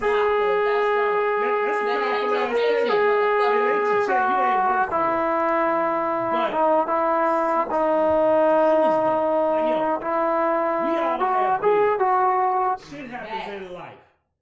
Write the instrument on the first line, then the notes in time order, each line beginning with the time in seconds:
trombone
0.01 G#4
2.50 A#4
2.88 G#4
4.07 F#4
4.90 E4
6.51 D#4
6.87 E4
7.70 D#4
10.01 E4
11.19 F#4
11.62 G#4
11.99 F#4